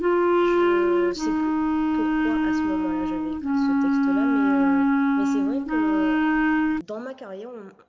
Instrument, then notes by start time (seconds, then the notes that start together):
clarinet
0.00 F4
1.15 D#4
3.41 C#4
5.66 D#4